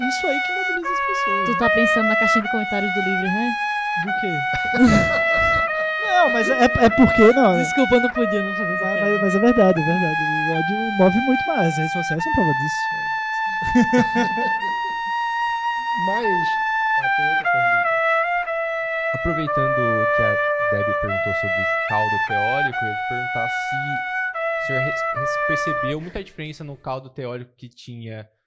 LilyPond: \new Staff \with { instrumentName = "trumpet" } { \time 4/4 \tempo 4 = 74 fis''4 cis''4 dis''8 e''8 fis''4 | gis''4 fis''4 e''4 dis''4~ | dis''8 e''8 fis''4 dis''2 | gis''4 g''2 a''4~ |
a''2 ais''2 | a''4 g''8 f''8 e''8 f''16 e''4~ e''16 | d''2 e''4 a''8 g''8 | fis''2 e''4 d''4 | }